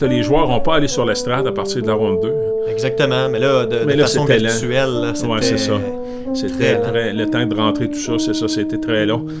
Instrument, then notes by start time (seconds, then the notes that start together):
tuba
0.02 D4
0.46 C#4
0.90 B3
1.35 G3
1.80 A3
4.92 D4
5.40 C4
5.80 B3
6.25 C4
6.71 A#3
7.15 D#4
7.59 D4
8.06 D#4
8.96 D#3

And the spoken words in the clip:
là. Les joueurs n'ont pas allé sur l'estrade à partir de la ronde 2. Exactement. Mais là, de, Mais de là, façon virtuelle, c'était. Ouais, c'est ça. C'était Très très, le temps de rentrer, tout ça, c'est ça, c'était très long.